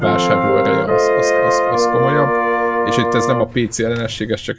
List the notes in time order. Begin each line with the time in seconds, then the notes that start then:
0.00 F3 C4 A4 F5
0.45 G3 A#4
0.85 A3 F4 C5 D#5
1.72 A#3 A#4 D5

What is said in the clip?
vásárló ereje az, az, az, az komolyabb, és itt ez nem a PC ellenességes, csak